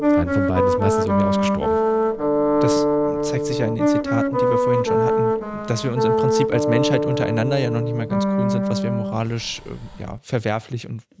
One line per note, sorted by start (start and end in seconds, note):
0.00 0.25 D4
0.25 0.52 C#4
0.53 0.78 B3
0.78 1.05 A3
1.06 1.59 G3
1.59 2.13 A3
2.17 3.77 D3
3.77 4.03 D4
4.03 4.30 C#4
4.31 4.84 B3
4.84 5.38 A3
5.40 5.94 G#3
5.94 6.48 A3
6.48 8.08 D3
8.08 9.16 G3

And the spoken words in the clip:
Einen von beiden ist meistens irgendwie ausgestorben. Das zeigt sich ja in den Zitaten, die wir vorhin schon hatten, dass wir uns im Prinzip als Menschheit untereinander ja noch nicht mal ganz grün sind, was wir moralisch äh, ja, verwerflich und